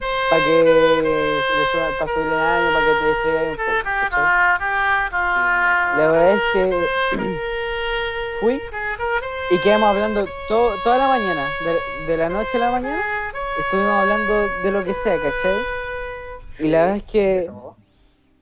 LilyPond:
\new Staff \with { instrumentName = "oboe" } { \time 4/4 \tempo 4 = 117 c''4~ c''16 b'8. c''2 | ais'2. a'8 g'8 | f'4 g'4 f'2 | ais'4 c''4 ais'2~ |
ais'4 gis'8 ais'8 c''2 | cis''1 | c''4 gis'4 cis''2~ | cis''4 b'2. | }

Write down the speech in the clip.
para que le suba, para subirle el año, para que te distraigas un poco, ¿cachai? Sí, weón, la cagó. La verdad es que fui y quedamos hablando to- toda la mañana, de, de la noche a la mañana, estuvimos hablando de lo que sea, ¿cachai? Y la verdad es que,